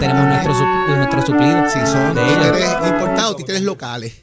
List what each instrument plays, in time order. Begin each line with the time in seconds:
0.00 bassoon F#3, clarinet C#4, oboe A4, flute F#5
0.42 clarinet F#4, oboe C#5, flute A5
0.86 bassoon C#4, flute G#5
1.05 clarinet E4
1.20 oboe B4
1.27 clarinet D4, bassoon D4, oboe A4, flute F#5
1.70 bassoon A3, clarinet C#4, flute E5
1.91 oboe G4
2.13 bassoon B3, clarinet D4, oboe F#4, flute D5
2.37 bassoon A3
2.58 bassoon G#3, clarinet B3, oboe B4, flute E5
2.77 bassoon E3, clarinet D4, oboe G#4
3.01 bassoon F#3, clarinet C#4, oboe A4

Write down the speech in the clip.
tenemos también. nuestro supl- nuestro suplido. Sí, son de ellos. títeres importados, títeres locales.